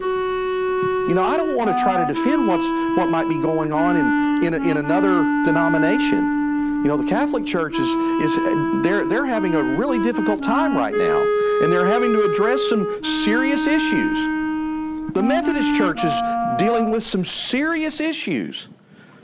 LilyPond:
\new Staff \with { instrumentName = "clarinet" } { \time 4/4 \tempo 4 = 113 fis'2. b4 | e'2. d'4~ | d'8 cis'8 d'2.~ | d'2~ d'8 e'4.~ |
e'4. dis'4 e'8 dis'8 cis'8~ | cis'8 gis'2.~ gis'8~ | gis'8 dis'2.~ dis'8~ | dis'8 c'8 d'4 ais2 | }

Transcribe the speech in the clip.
You know, I don't want to try to defend what's, what might be going on in, in, in another denomination. You know, the Catholic Church is, is they're, they're having a really difficult time right now, and they're having to address some serious issues. The Methodist Church is dealing with some serious issues.